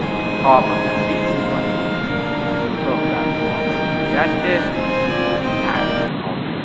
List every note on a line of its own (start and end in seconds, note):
0.00 2.03 G#3
0.00 2.03 D#4
0.00 2.03 C5
0.00 1.34 G#5
1.34 2.69 F5
2.03 2.71 A#3
2.03 2.70 D4
2.03 4.74 A#4
2.70 4.06 D#3
2.70 5.06 D#4
2.70 4.73 G5
4.08 4.39 D#4
4.39 4.73 D4
4.73 5.75 C4
4.73 5.09 C5
4.73 5.40 G#5
5.07 5.41 F4
5.07 5.42 D5
5.41 6.08 D#4
5.41 5.73 D#5
5.41 6.08 G5
5.73 6.08 A#3
5.73 6.07 D5